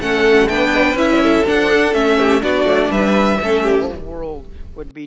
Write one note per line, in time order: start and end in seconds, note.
0.00 0.48 A3
0.00 0.49 C#4
0.00 0.49 A4
0.00 0.48 F#5
0.48 0.94 B3
0.48 0.96 D4
0.48 1.22 B4
0.48 0.96 G5
0.94 1.42 C#4
0.94 1.45 E4
0.94 1.46 E5
1.22 2.18 A4
1.45 1.93 D4
1.45 1.94 D4
1.45 1.93 F#5
1.93 2.42 A3
1.93 2.40 C#4
1.93 2.42 E5
2.18 2.42 G4
2.40 2.64 B3
2.40 3.37 D4
2.40 2.91 F#4
2.40 2.91 D5
2.64 2.88 A3
2.90 3.38 G3
2.90 3.39 B4
2.90 3.88 E5
3.40 3.89 A3
3.40 3.91 C#4
3.40 3.63 A4
3.63 3.87 G4